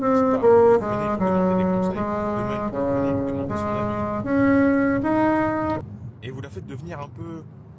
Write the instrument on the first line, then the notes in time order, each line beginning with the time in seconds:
bassoon
0.00 C4
0.41 A#3
0.79 G#3
1.19 F#3
1.94 G#3
2.71 C#3
3.48 G#3
4.23 C#4
5.02 D#4